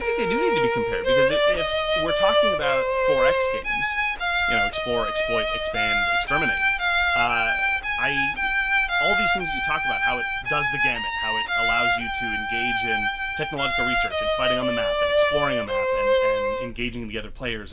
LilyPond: \new Staff \with { instrumentName = "violin" } { \time 4/4 \tempo 4 = 115 ais'2 c''8 d''8 dis''4 | d''4 c''2 gis''4 | f''4 dis''2 f''4 | g''4 f''4 g''4 gis''4 |
g''4 f''4 g''2 | gis''4 ais''4 f''4 g''4~ | g''2 f''4 dis''4 | d''2 c''2 | }